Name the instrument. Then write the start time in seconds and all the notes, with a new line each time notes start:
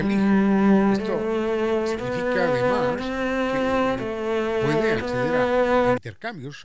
cello
0.00 G3
0.99 A3
1.98 B3
2.98 C4
3.98 A3
5.00 B3